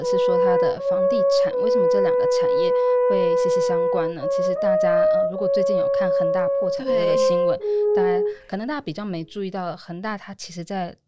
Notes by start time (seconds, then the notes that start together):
0.00 B4
0.76 C#5
1.50 B4
4.18 C#5
4.55 D#5
5.32 C#5
6.84 C5
7.59 G#4